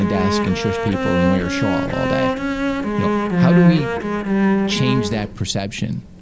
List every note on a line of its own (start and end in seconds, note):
0.00 0.47 G#3
0.47 0.92 A#3
0.92 1.39 C4
1.42 1.89 C#4
1.91 2.37 C4
2.37 2.83 C#4
2.83 3.30 G#3
3.30 3.77 F3
3.77 4.01 A#3
4.01 4.24 G#3
4.24 4.70 G3
4.70 5.17 G#3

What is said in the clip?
the desk and shush people and wear a shawl all day? You know, how do we change that perception?